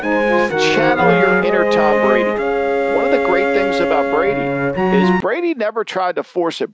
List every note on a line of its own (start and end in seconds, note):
0.00 0.49 G#3
0.00 0.24 D#4
0.00 0.49 C5
0.00 0.49 G#5
0.25 0.48 F4
0.49 0.99 D#3
0.49 0.95 F#4
0.49 0.72 A#4
0.49 0.96 F#5
0.72 0.95 C5
0.95 1.19 F3
0.95 4.73 G#4
0.95 1.42 C#5
0.95 1.43 F5
1.19 1.42 F#3
1.42 2.37 G#3
1.42 2.38 C5
1.42 2.37 D#5
2.37 4.26 C#4
2.37 5.20 C#5
2.37 4.74 F5
4.27 4.74 C#3
4.73 5.20 F#3
4.73 4.96 F#4
4.73 5.20 A#5
4.97 5.20 F4